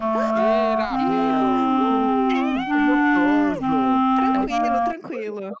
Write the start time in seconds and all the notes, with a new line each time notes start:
0.00 A3
0.89 C4
2.66 D4
3.59 C4
4.48 A#3